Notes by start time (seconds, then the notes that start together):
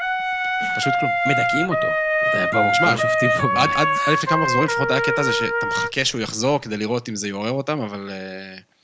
0.00 F#5
0.83 F5
1.70 D#5
2.52 F5
2.97 D#5
3.38 C#5
4.26 C5
4.67 A#4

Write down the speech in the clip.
פשוט כלום. מדכאים אותו. אתה יודע, פה, שופטים פה. עד, עד, עד לפני כמה מחזורים לפחות היה קטע הזה שאתה מחכה שהוא יחזור כדי לראות אם זה יעורר אותם, אבל uh,